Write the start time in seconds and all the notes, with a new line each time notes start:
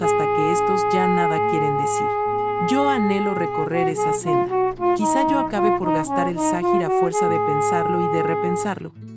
0.00 G#4
3.68 F#4
3.92 G#4
4.21 F4
4.46 F#4
4.76 F4
4.97 D#4
5.53 F4
5.80 D#4
6.04 C#4
6.33 D#4
6.58 F4
6.83 F#4
7.09 G#4